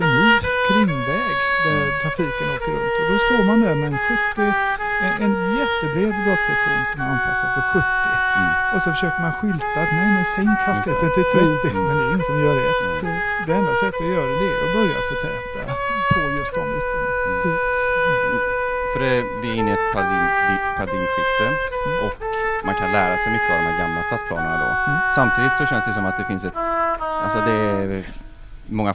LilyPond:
\new Staff \with { instrumentName = "oboe" } { \time 4/4 \tempo 4 = 69 ais'8 b'8 cis''4. b'8 ais'4~ | ais'8 gis'8 g'8 gis'8 ais'4 gis'4 | fis'2. gis'4 | fis'8 b'4 ais'8 b'4 gis'8 ais'8 |
b'2 cis''4 b'4~ | b'2~ b'8 a'8 g'4 | c''4 b'8 a'8 gis'2 | fis'2~ fis'8 e'8 dis'4 | }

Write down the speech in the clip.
en ny kringväg där mm. trafiken åker runt och då står man där med en 70, en, en jättebred gatsektion som är anpassad för 70. Mm. Och så försöker man skylta att nej, nej, sänk hastigheten till 30, mm. men det är ingen som gör det. Nej. Det enda sättet att göra det är att börja förtäta på just de ytorna. Mm. Mm. Mm. För det, vi är inne i ett paradigm, paradigmskifte och man kan lära sig mycket av de här gamla stadsplanerna då. Samtidigt så känns det som att det finns ett alltså det är i många